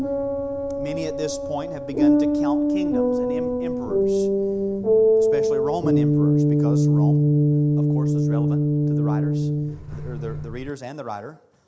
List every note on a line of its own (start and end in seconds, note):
0.00 1.94 C#4
1.97 2.91 D4
2.91 3.88 B3
3.89 4.83 G3
4.83 5.80 A3
5.83 9.70 D3